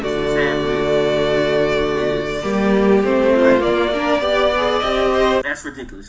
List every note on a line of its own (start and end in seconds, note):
0.00 2.43 D3
0.00 2.40 A3
0.00 2.42 F#4
0.00 3.03 D5
2.43 3.02 G3
2.43 3.03 A#3
2.43 3.33 G4
3.02 3.61 A3
3.02 3.60 C4
3.02 3.62 C5
3.35 3.93 F4
3.60 3.90 A#3
3.60 4.21 A#3
3.60 4.79 D5
3.93 4.21 D4
3.93 4.21 A#4
4.21 4.80 B3
4.21 4.50 G4
4.21 5.11 D5
4.56 4.82 G#4
4.79 5.42 C4
4.79 5.42 G4
4.79 5.39 D#5
5.13 5.42 C5